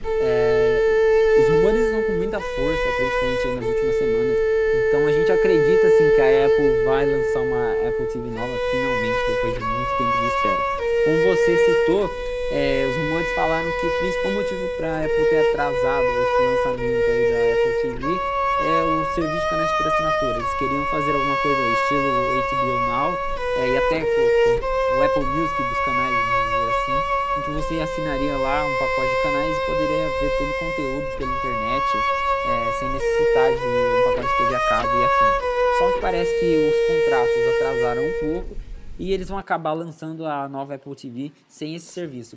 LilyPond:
\new Staff \with { instrumentName = "viola" } { \time 4/4 \tempo 4 = 50 a'2 b'4 a'4~ | a'2. b'4 | cis''4 ais'4 b'2~ | b'8 ais'8 b'4 ais'4 cis''4 |
dis''4 cis''2~ cis''8 b'8 | ais'8 c''8 cis''2 c''4~ | c''2 cis''4. ais'8 | b'8 cis''16 dis''16 cis''8 b'8 ais'2 | }